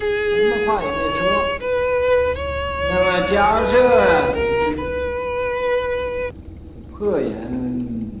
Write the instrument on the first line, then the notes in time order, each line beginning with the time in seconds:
violin
0.00 G#4
0.80 C#5
1.60 B4
2.35 C#5
3.55 B4
4.33 A#4
4.77 B4